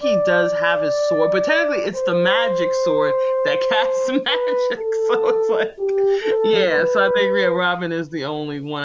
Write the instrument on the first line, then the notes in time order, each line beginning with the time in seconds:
horn
0.00 D5
1.93 C5
4.28 B4
4.76 A4
5.77 G4
6.21 A4
6.68 B4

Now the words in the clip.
he does have his sword, but technically, it's the magic sword that casts magic. So it's like, yeah. So I think yeah, Robin is the only one